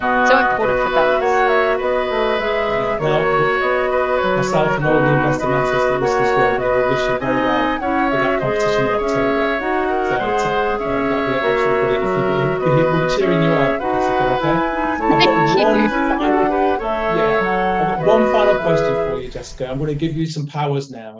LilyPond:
<<
  \new Staff \with { instrumentName = "flute" } { \time 4/4 \tempo 4 = 100 dis''4. e''8 fis''8 e''8 dis''4 | e''4 cis''4 dis''4 cis''4 | b'4 dis''4 fis''4 dis''4 | gis''4 fis''8 e''8 dis''4 e''4 |
fis''2 e''2~ | e''4 dis''4 e''4 fis''4 | gis''4 a''4 gis''4 fis''4 | e''4 fis''4 dis''4 e''4 | }
  \new Staff \with { instrumentName = "oboe" } { \time 4/4 fis'4 b'4 cis''4 b'4~ | b'4 cis''4. b'4 ais'8 | fis'4 b'4 cis''4 b'4 | dis''4 cis''4 c''4 cis''4~ |
cis''8 ais'8 c''4 cis''2 | ais'4 b'4 cis''4 b'4~ | b'4 cis''4 b'4 a'8 b'8 | cis''2 b'2 | }
  \new Staff \with { instrumentName = "clarinet" } { \time 4/4 b4 fis'2. | gis'4 fis'2. | dis'4 fis'2. | dis'4 e'8 fis'8 gis'2 |
fis'4 gis'2 fis'4~ | fis'2 gis'4 fis'4 | e'8 dis'8 e'4 d'8 e'8 fis'8 g'8 | a'2 fis'4 gis'4 | }
  \new Staff \with { instrumentName = "bassoon" } { \time 4/4 b,4 b4 ais4 b8 a8 | gis4 ais4 b4 fis4 | b,4 b4 ais4 b4 | c'4 cis'4 gis4 cis'4 |
dis'4 gis4 cis'4 ais4 | fis4 b4 cis'4 dis'4 | e'4 a4 b8 cis'8 d'4 | a4 fis4 b4 e4 | }
>>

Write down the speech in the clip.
So important mm. for balance. Brilliant. Now, myself and all the Investing Matters listeners globally will wish you very well with that competition in October. So uh, that'll be absolutely brilliant. If you we'll be cheering you on, Jessica. Okay. I've got one final. Yeah, I've got one final question for you, Jessica. I'm going to give you some powers now.